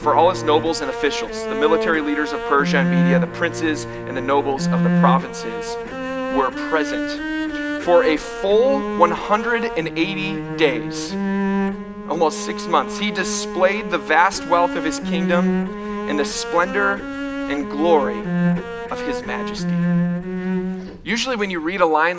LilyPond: \new Staff \with { instrumentName = "cello" } { \time 4/4 \tempo 4 = 92 ais,4 ais4 a4 ais4 | f4 ais,2 f4 | ais4 c'4 d'4 dis'8 d'8 | c'8 ais8 gis4 ais4 dis4~ |
dis4 g4 gis2~ | gis2 cis'4 fis4 | gis4 ais8 c'8 cis'4 gis4 | f8 ais8 b8 gis8 f4 fis4 | }